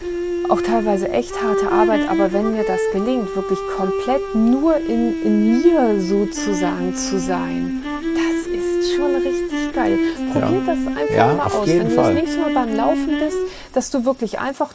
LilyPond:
\new Staff \with { instrumentName = "viola" } { \time 4/4 \tempo 4 = 142 f'2. g'4 | f'8 d'8 e'8 f'16 g'16 a'4 g'4~ | g'2. e'4~ | e'2. d'4 |
c'2~ c'8 d'8 e'4 | f'2~ f'8 d'8 e'4 | c'2 a'4 g'8 f'8 | e'4 d'4 cis'4 d'8 fis'8 | }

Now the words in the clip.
auch teilweise echt harte Arbeit, aber wenn mir das gelingt, wirklich komplett nur in, in mir sozusagen zu sein, das ist schon richtig geil. Probier ja. das einfach ja, mal aus. Wenn du Fall. das nächste Mal beim Laufen bist, dass du wirklich einfach